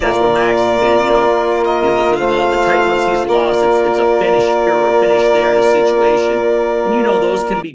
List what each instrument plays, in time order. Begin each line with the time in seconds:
0.00 bassoon A#2, saxophone F4 A#4, violin D5
1.07 bassoon A#3
1.64 violin D#5
2.16 bassoon A3, saxophone C5, violin F5
3.27 bassoon A#3, saxophone A#4, violin D5